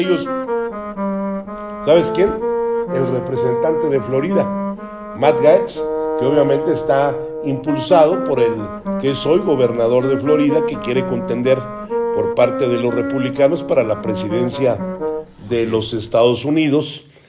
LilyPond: \new Staff \with { instrumentName = "bassoon" } { \time 4/4 \tempo 4 = 126 cis'8 c'8 ais8 gis8 g4 gis4 | a4 ais4 f4 ais4~ | ais16 gis8. g4 gis4 ais4 | dis1 |
dis'8 d'8 c'8 ais8 gis8 g8 gis4~ | gis4 cis'8 c'8 ais8 gis8 fis4 | gis4 ais4 c'4 cis'4 | cis4 gis8 fis8 f8 cis8 fis8 dis8 | }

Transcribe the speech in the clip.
ellos, ¿sabes quién? El representante de Florida, Matt Gaetz, que obviamente está impulsado por el que es hoy gobernador de Florida, que quiere contender por parte de los republicanos para la presidencia de los Estados Unidos.